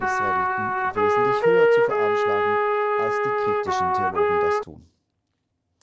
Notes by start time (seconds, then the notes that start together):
0.00 F#4
0.95 G#4
1.41 A#4
1.89 G#4
3.66 F#4
4.15 G#4